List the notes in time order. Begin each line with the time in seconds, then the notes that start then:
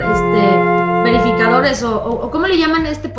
0.00 F3 F4 G#4 F5
0.86 A4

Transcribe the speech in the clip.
este, verificadores o, o, ¿cómo le llaman este?